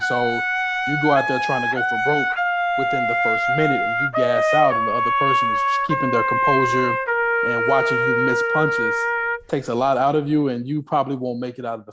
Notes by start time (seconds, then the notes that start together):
0.00 F#5
1.15 G#5
1.76 F#5
2.36 F5
4.13 D#5
4.70 C#5
5.89 C5
7.06 A#4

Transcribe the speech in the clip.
So if you go out there trying to go for broke within the first minute and you gas out, and the other person is keeping their composure and watching you miss punches, takes a lot out of you, and you probably won't make it out of the